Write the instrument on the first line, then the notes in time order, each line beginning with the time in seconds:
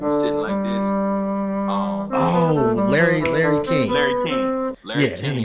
bassoon
0.00 D3
0.46 G3
2.09 C4
2.32 B3
2.54 A3
2.75 G3
2.97 F3
3.19 E3
3.42 D3
3.66 C4
3.86 B3
4.28 C4